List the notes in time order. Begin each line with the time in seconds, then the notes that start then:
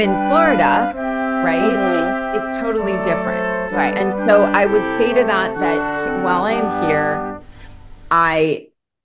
0.00 G3 D4 B4 G5
0.46 F5
0.90 C4 E5
0.96 G4
2.76 F#3 A3 A4 D5
3.23 C5
3.69 G3 D4 B4
3.93 B3
4.17 D4 G4
4.61 C3 E4 A4
5.07 A3
5.53 D3 D4 F#4
6.02 C4
6.44 G2 B3 D4 G4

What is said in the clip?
in Florida, right? Mhm. It's totally different. Right. And so I would say to that that while I am here, I